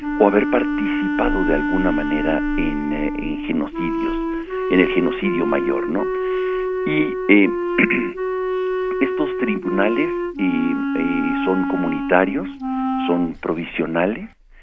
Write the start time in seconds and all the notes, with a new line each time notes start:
0.00 D4
3.71 E4
4.45 F#4
5.20 F4
5.94 F#4
7.39 F4
8.13 F#4
9.61 F4
10.33 C#4
12.57 C4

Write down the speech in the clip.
o haber participado de alguna manera en, eh, en genocidios, en el genocidio mayor, ¿no? Y eh, estos tribunales eh, son comunitarios, son provisionales